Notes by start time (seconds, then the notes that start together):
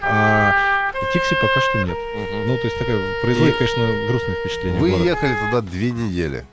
0.00 G4
0.94 C5
1.87 A#4
5.11 G#4